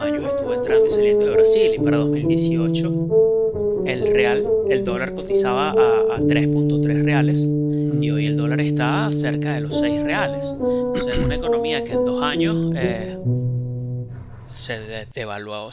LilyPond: \new Staff \with { instrumentName = "tuba" } { \time 4/4 \tempo 4 = 136 d'8 cis'8 b8 a8 gis4 a4 | d4 e2 a4 | gis8 fis8 gis4 a8 g8 fis4 | g4 a4 d2~ |
d1~ | d2 d'4 cis'4 | b2 ais4 b4 | e4 fis4 b,2 | }